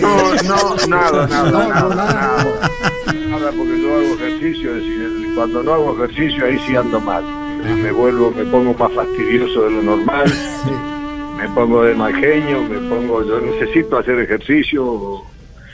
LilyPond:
\new Staff \with { instrumentName = "viola" } { \time 4/4 \tempo 4 = 137 d'4 fis'2 e'4 | fis'8 gis'8 a'4 b'4 dis'4 | e'4. dis'8 e'2~ | e'2 d'2~ |
d'4. e'8 fis'4 b4 | fis'2 e'4 d'4~ | d'2. cis'4 | d'4 b4 a2 | }